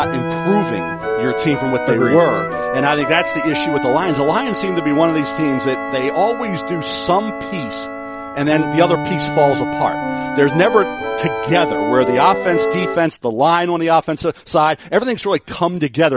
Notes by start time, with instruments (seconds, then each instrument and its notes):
0.00 tuba E3, trombone E4, horn B4, trumpet G#5
0.97 tuba A3, horn C#5, trumpet F#5
1.48 tuba B3, trombone D#4, horn B4
1.97 tuba E3, trombone G4, trumpet E5
2.47 tuba B3, trombone F#4, trumpet D5
2.99 tuba C#4, trombone E4, horn A4, trumpet E5
3.49 tuba D4, trombone D4, trumpet F#5
3.98 tuba A3, trombone C#4, trumpet E5
8.48 tuba D3, trombone D4, trumpet F#5
9.51 tuba D4
10.00 tuba C4
10.48 tuba B3, horn B4, trumpet G5
10.98 tuba C#4, trombone E4, horn A4
11.48 tuba D4, trombone D4, trumpet F#5
11.99 tuba G3, horn B4, trumpet E5
12.26 trombone C#4
12.38 trombone B3
12.49 tuba A3, trombone C#4, horn A4
12.78 horn G4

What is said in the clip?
not improving your team from what they Agreed. were, and I think that's the issue with the Lions. The Lions seem to be one of these teams that they always do some piece and then the other piece falls apart. There's never together where the offense, defense, the line on the offensive side, everything's really come together